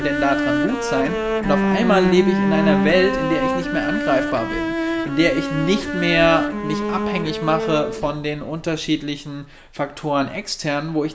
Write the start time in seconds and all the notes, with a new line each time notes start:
0.00 D4
0.69 A#3
1.07 A3
1.44 G3
1.80 F#3
2.15 G3
2.92 C4
3.62 D4
4.37 E4
5.08 C#4
5.84 D4
6.51 G#3
7.28 A3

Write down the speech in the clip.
denn daran gut sein. Und auf einmal lebe ich in einer Welt, in der ich nicht mehr angreifbar bin, in der ich nicht mehr mich abhängig mache von den unterschiedlichen Faktoren extern, wo ich